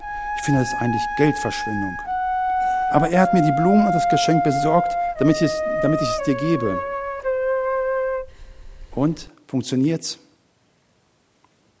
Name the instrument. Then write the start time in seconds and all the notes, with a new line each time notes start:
flute
0.00 G#5
2.05 F#5
3.12 F5
5.15 D#5
6.18 C#5
7.23 C5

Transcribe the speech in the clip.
Ich finde das eigentlich Geldverschwendung. Aber er hat mir die Blumen und das Geschenk besorgt, damit ich es, damit ich es dir gebe. Und funktioniert's?